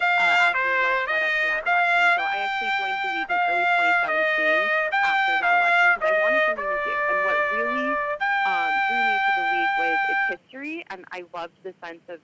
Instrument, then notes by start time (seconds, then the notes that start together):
trumpet
0.00 F5
0.54 C5
1.06 D#5
1.65 F5
2.18 G5
3.29 F5
4.07 D#5
4.91 G5
5.42 F5
6.00 D#5
6.57 D5
8.19 G5